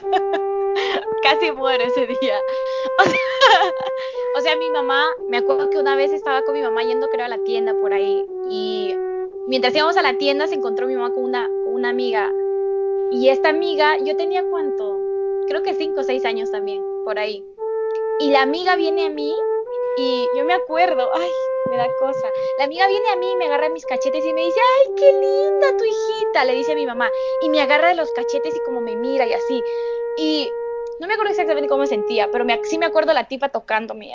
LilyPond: \new Staff \with { instrumentName = "horn" } { \time 4/4 \tempo 4 = 58 g'4 a'8 b'8 c''2 | b'4 g'4 a'4 g'4 | fis'4 g'2.~ | g'1~ |
g'4 a'4 g'8 a'8 b'4 | c''2 b'4 c''4 | g'4 a'8 ais'8 c''4 ais'4~ | ais'2 gis'2 | }